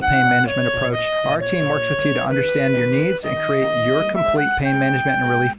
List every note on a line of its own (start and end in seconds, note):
0.01 0.47 F#5
0.47 0.91 C#5
0.91 1.37 D#5
1.40 2.29 C#5
2.29 3.21 B4
3.22 4.14 D#5
4.15 4.36 E5
4.36 4.59 F#5
4.63 5.53 G5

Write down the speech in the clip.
pain management approach, our team works with you to understand your needs and create your complete pain management and relief